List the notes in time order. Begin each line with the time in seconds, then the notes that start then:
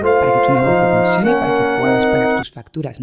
0.00 A3 F4 C5 F5
0.64 F3 D#4
1.23 A#3 C#4 A#4 F#5
1.81 C4 D#4